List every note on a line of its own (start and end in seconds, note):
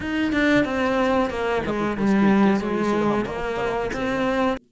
0.00 0.32 D#4
0.32 0.64 D4
0.64 1.30 C4
1.30 1.62 A#3
1.65 1.97 G#3
1.97 2.60 G3
2.60 3.25 G#3
3.25 3.90 A#3
3.93 4.57 C4